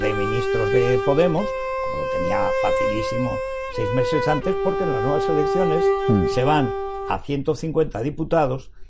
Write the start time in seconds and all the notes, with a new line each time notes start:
0.00 G4
1.38 C5
3.73 B4
4.41 G4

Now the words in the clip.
de ministros de Podemos, como lo tenía facilísimo seis meses antes, porque en las nuevas elecciones Hmm. se van a 150 diputados